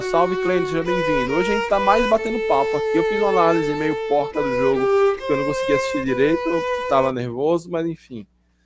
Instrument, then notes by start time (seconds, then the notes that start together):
violin
0.00 F#4
0.85 B4
1.27 A#4
1.71 B4
2.17 A4
4.34 B4
4.74 G4
5.19 C5
6.06 B4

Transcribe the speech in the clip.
Salve, Clênio, seja bem-vindo. Hoje a gente tá mais batendo papo aqui. Eu fiz uma análise meio porca do jogo, porque eu não consegui assistir direito, porque tava nervoso, mas enfim.